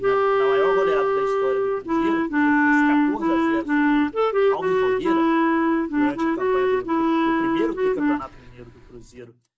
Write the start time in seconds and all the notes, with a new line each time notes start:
0.00 G4
1.85 E4
2.29 D4
3.17 E4
3.64 D4
4.13 A4
4.32 G4
4.58 F#4
5.01 E4
5.88 D4
6.14 E4
6.36 F#4
6.85 E4
7.73 F#4
7.95 D4